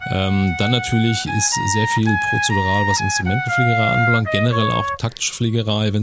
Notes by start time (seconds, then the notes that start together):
0.00 F#5
1.26 G#5
1.51 A#5
2.05 G#5
2.49 A#5
2.98 G#5
3.25 F#5
3.49 F5
4.25 D#5
4.50 C#5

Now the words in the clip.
Ähm, dann natürlich ist sehr viel prozedural, was Instrumentenfliegerei anbelangt, generell auch taktische Fliegerei, wenn